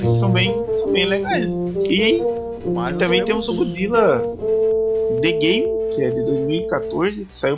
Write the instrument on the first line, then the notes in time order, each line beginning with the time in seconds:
tuba
0.01 A#2
0.45 A#3
0.66 A3
0.85 G3
1.30 F3
1.74 G3
1.97 A3
2.18 A#3
2.65 F3
3.06 A#3
3.49 F3
3.93 A#3
4.40 A3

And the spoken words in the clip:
eles, são bem, são bem legais. E nós também temos o Godzilla The Game, que é de 2014, que saiu.